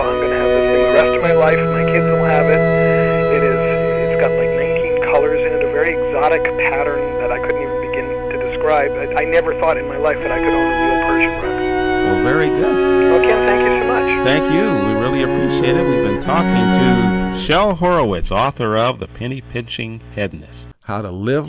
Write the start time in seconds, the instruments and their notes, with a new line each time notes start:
0.00 cello B3, viola F#4, violin B4 D#5
1.21 cello E3, viola G#4, violin E5
4.80 cello B3, viola D#4, violin F#5
10.20 cello E4, viola E4, violin G#5
11.40 cello D#4, viola F#4, violin F#5
12.60 cello C#4, violin D#5 G#5
13.21 cello B3
13.80 cello C#4, violin C#5
15.03 cello C#3, viola F4
15.59 violin B4
16.21 cello F#3, viola C#4, violin A#4 F#5